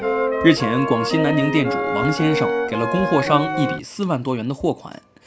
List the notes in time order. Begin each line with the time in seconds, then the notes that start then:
0.00 A3 C4 C5 F5
0.30 D#5
0.56 A#3 F4 A#4 C#5
1.09 C4 D#4 D#5
1.38 G#4
1.63 C#4 F5
2.16 A#3 A#4 F#5
2.70 F4 C#5 G#5
3.22 D#3 F#4 F#5
3.51 C5